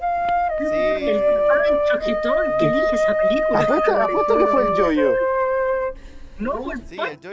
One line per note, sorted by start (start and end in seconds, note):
0.00 0.49 F5
0.49 0.98 D#5
1.00 1.98 D5
1.98 3.93 D#5
3.93 4.91 D5
4.95 5.94 C5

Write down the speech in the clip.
Sí. el Pancho Gitón que elige esa película. Apuesto, apuesto que fue el yoyo. No, fue el Sí, el Pancho.